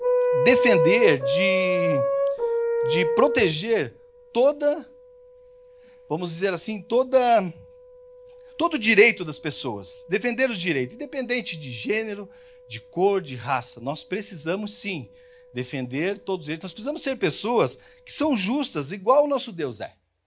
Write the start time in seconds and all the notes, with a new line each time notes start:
0.00 B4
1.19 C#5
2.38 A#4
3.55 B4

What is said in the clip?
defender, de, de proteger toda, vamos dizer assim, toda todo direito das pessoas, defender os direitos, independente de gênero, de cor, de raça. Nós precisamos sim defender todos eles. Nós precisamos ser pessoas que são justas, igual o nosso Deus é.